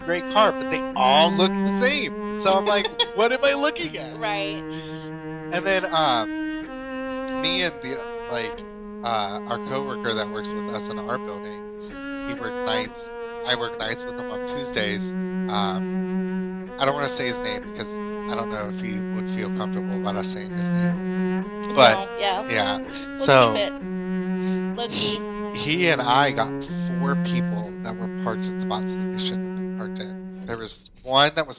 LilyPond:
\new Staff \with { instrumentName = "cello" } { \time 4/4 \tempo 4 = 63 c'4 g4 gis4 ais4 | dis2 dis'4 c'4 | ais4 gis2.~ | gis8 cis'8 b8 ais4 b4 fis8~ |
fis4. b4 gis4 fis8~ | fis4. f8 fis8 gis8 ais8 c'8 | cis'4 fis4 gis4 cis4 | f4 fis2. | }